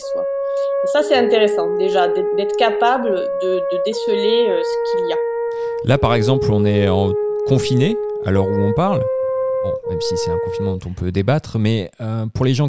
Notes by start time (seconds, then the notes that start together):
0.00 C#5
0.97 G#4
2.96 C#5
3.92 A#4
5.92 G#4
8.32 A#4
8.84 C5
9.83 A#4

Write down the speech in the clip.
soi. Et ça, c'est intéressant déjà, d'être capable de, déceler euh, ce qu'il y a. Là, par exemple, on est en confiné à l'heure où on parle. Bon, même si c'est un confinement dont on peut débattre, mais euh, pour les gens